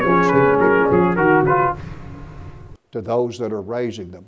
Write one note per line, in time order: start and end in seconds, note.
0.00 0.32 F3
0.00 1.16 C#4
0.00 1.16 G#4
0.00 0.28 C#5
0.28 0.59 C#3
0.28 0.56 B4
0.59 0.87 F#3
0.59 0.88 A#4
0.91 1.16 F3
0.91 1.15 G#4
1.15 1.41 D#3
1.15 1.72 F#4
1.15 1.45 F#4
1.15 1.43 A#4
1.41 1.70 C#3
1.41 1.73 B4
1.48 1.76 F4